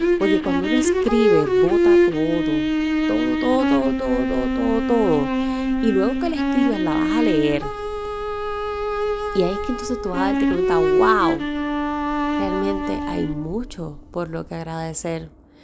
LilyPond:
\new Staff \with { instrumentName = "viola" } { \time 4/4 \tempo 4 = 142 f'8 dis'8 cis'8 dis'8 f'16 fis'16 gis'4 fis'8 | f'4 dis'2.~ | dis'8 cis'8 c'2.~ | c'2. cis'4 |
dis'2 gis'2~ | gis'1 | cis'4 fis'4. e'8 d'4~ | d'1 | }